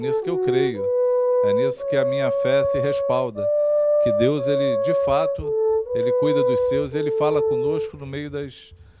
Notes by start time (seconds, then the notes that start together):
0.00 A4
0.22 F#4
0.74 B4
1.77 C#5
3.35 D5
4.35 C#5
5.40 A4
5.85 B4
6.91 A4